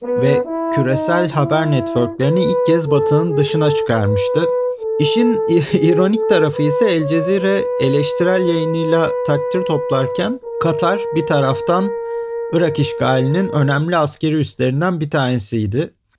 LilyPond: \new Staff \with { instrumentName = "horn" } { \time 4/4 \tempo 4 = 138 b4 e'4 dis'4 e'4~ | e'4 b'4. a'4 gis'8 | a'4 b'2 a'4~ | a'4 gis'4 a'4 b'4 |
cis''4 b'2.~ | b'1 | ais'1~ | ais'1 | }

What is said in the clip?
ve küresel haber networklerini ilk kez Batı'nın dışına çıkarmıştı. İşin ironik tarafı ise El Cezire eleştirel yayınıyla takdir toplarken Katar bir taraftan Irak işgalinin önemli askeri üslerinden bir tanesiydi.